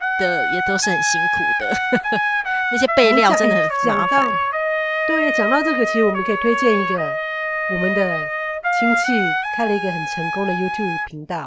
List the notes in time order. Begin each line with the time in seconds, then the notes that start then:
0.00 F#5
0.81 G#5
1.60 F#5
2.02 G#5
2.44 F#5
2.87 E5
3.30 D#5
3.69 C#5
4.52 D#5
6.14 C#5
6.97 D#5
8.63 F5
9.04 F#5
9.43 G#5